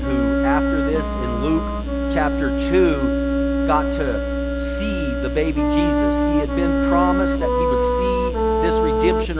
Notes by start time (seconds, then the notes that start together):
0.00 C#4
0.92 G#3
1.84 C#4
5.53 D4
6.46 C#4
7.38 B3
8.32 A3